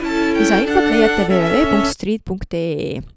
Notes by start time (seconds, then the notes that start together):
0.00 C#4 E4 A5
0.08 A4
0.34 G5
0.64 D4 F#5
1.29 C#4 E5